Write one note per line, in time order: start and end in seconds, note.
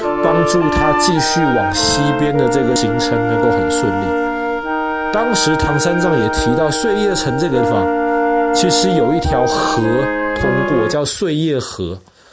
0.00 0.59 D3
0.00 1.15 F4
0.00 0.58 A4
0.00 0.60 D5
0.59 1.16 D4
0.59 1.12 D5
0.59 1.16 A5
1.12 1.74 D#4
1.12 2.31 D#4
1.12 1.70 A#4
1.12 1.73 G5
1.73 2.31 A3
1.73 2.31 C5
1.73 4.62 F5
2.31 4.62 A#3
2.31 4.63 D4
2.31 9.82 A#4
4.62 5.76 D#4
4.62 7.48 D#4
4.62 7.52 G5
5.76 7.49 D#3
7.48 9.23 A#3
7.48 9.21 D4
7.48 9.23 F5
9.23 9.80 D#3
9.23 10.37 D#4
9.23 9.81 G5
9.82 10.41 G#3
9.82 10.95 G#4
9.82 10.37 C5
10.37 10.68 G3
10.37 10.95 F4
10.37 10.95 C#5
10.68 10.95 F3